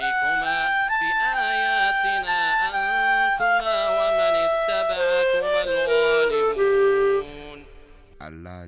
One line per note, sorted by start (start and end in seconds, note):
0.00 0.44 F#5
0.44 0.88 G5
0.88 1.33 A5
1.34 2.24 G5
2.25 2.70 A5
2.71 3.39 G5
3.39 3.61 F5
3.64 4.96 E5
4.96 5.41 C5
5.41 5.64 D5
5.65 5.87 C5
5.87 6.31 A#4
6.31 6.53 A4
6.56 7.23 G4